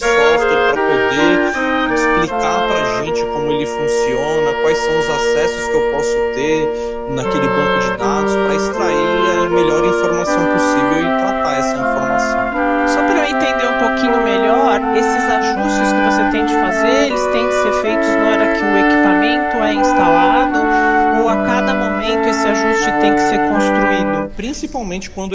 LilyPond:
<<
  \new Staff \with { instrumentName = "flute" } { \time 4/4 \tempo 4 = 79 f''4 g''2 f''8 dis''8 | d''1~ | d''2.~ d''8 c''8~ | c''8 d''2 e''4 f''8~ |
f''4. e''2 fis''8~ | fis''8 g''4 fis''8 e''8 d''4 e''8~ | e''8 fis''4. g''4 fis''4 | e''2 fis''4 b'4 | }
  \new Staff \with { instrumentName = "oboe" } { \time 4/4 cis''8 c''8 ais'4 dis''8 d''8 c''4 | ais'1~ | ais'4. c''4 ais'4 c''8~ | c''8 ais'4 g'2 f'8~ |
f'8 g'2. a'8~ | a'8 b'4 a'4 b'4 a'8~ | a'2 b'4 fis'4 | b'4 a'2 g'4 | }
  \new Staff \with { instrumentName = "clarinet" } { \time 4/4 ais'8 gis'8 g'8 f'8 dis'4 f'4~ | f'1~ | f'4. a'4 g'4 f'8~ | f'4. d'4 c'4 a8~ |
a8 d'4 c'2~ c'8~ | c'8 d'4. cis'8 fis'4 e'8~ | e'8 d'2.~ d'8~ | d'4 cis'4 d'2 | }
  \new Staff \with { instrumentName = "bassoon" } { \time 4/4 ais4 dis'8 d'8 c'8 ais8 a4 | ais1~ | ais4. fis4 g4 a8~ | a8 ais4 b4 c'4.~ |
c'8 b4 c'4 ais4 a8~ | a8 g4 a4 b4 cis'8~ | cis'8 d'4. b4 a4 | g4 a4 d4 g4 | }
>>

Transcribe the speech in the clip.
software para poder e explicar para a gente como ele funciona, quais são os acessos que eu posso ter naquele banco de dados para extrair a melhor informação possível e tratar essa informação. Só para eu entender um pouquinho melhor, esses ajustes que você tem de fazer, eles têm de ser feitos na hora que o equipamento é instalado ou a cada momento esse ajuste tem que ser construído? Principalmente quando